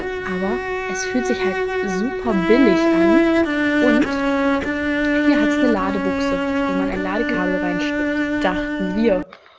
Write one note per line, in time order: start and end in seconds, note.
0.00 2.30 F#4
2.30 3.44 E4
3.44 4.02 D4
4.04 4.62 C#4
4.64 5.77 D4
5.77 6.92 C#4
6.95 9.23 D4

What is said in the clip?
Aber es fühlt sich halt super billig an. Und hier hat es eine Ladebuchse, wo man ein Ladekabel mhm. reinsteckt, dachten wir.